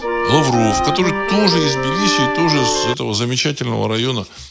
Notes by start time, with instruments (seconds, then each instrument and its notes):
0.00 bassoon A#3, clarinet F4, oboe D5, flute A#5
0.49 bassoon C4, clarinet D#4, oboe D#5, flute G5
0.76 clarinet F4
0.98 bassoon G3, clarinet G4, oboe D5, flute A#5
1.25 bassoon A3
1.37 oboe C5
1.49 bassoon A#3, oboe D5
1.73 bassoon C4
1.97 bassoon D4, flute A5
2.46 bassoon D3, clarinet F#4
2.72 oboe C5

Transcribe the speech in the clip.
Лавров, который тоже из Тбилиси и тоже с этого замечательного района